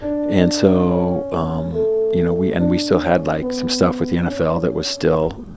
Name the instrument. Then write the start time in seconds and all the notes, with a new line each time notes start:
tuba
0.01 D4
0.86 C#4
1.71 A3
2.59 D4
3.00 C#4
3.41 B3
4.26 C#4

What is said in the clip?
And so, um, you know, we and we still had like some stuff with the NFL that was still,